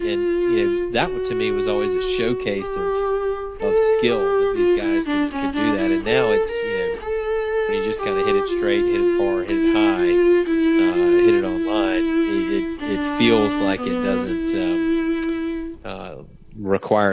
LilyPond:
\new Staff \with { instrumentName = "viola" } { \time 4/4 \tempo 4 = 122 f'2 fis'2~ | fis'4~ fis'16 g'2 a'8.~ | a'16 g'4 f'8 e'8 d'8 cis'8 d'8 e'16~ | e'16 a'4 ais'4 a'4.~ a'16~ |
a'16 g'4 f'2 e'8.~ | e'16 f'4 e'4 f'4 e'8.~ | e'2 d'2 | b4 e'2. | }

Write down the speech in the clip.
and you know that to me was always a showcase of of skill that these guys could could do that. And now it's you know when you just kind of hit it straight, hit it far, hit it high uh, hit it online, it, it, it feels like it doesn't um, uh, require